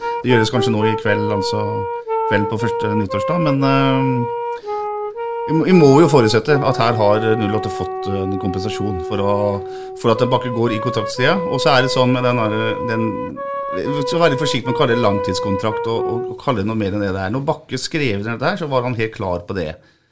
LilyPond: \new Staff \with { instrumentName = "saxophone" } { \time 4/4 \tempo 4 = 117 ais'8 a'8 g'8 a'8 ais'2 | a'4 ais'4 c''4 ais'4~ | ais'4 gis'4 ais'4 gis'4~ | gis'8 fis'2.~ fis'8~ |
fis'2.~ fis'8. b'16~ | b'8. cis''4 b'2~ b'16~ | b'2 cis''4 b'4~ | b'8 ais'8 b'4. ais'8 fis'4 | }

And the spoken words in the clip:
det, gjøres kanskje nå i kveld, altså kvelden på første nyttårsdag, men uh, vi må jo forutsette at her har 08 fått en kompensasjon for, å, for at Bakke går i kontraktstida. Og så er det sånn med den, den Vi skal være forsiktige med å kalle det langtidskontrakt og, og, og, kalle det noe mer enn det det er. Når Bakke skrev dette, her, så var han helt klar på det.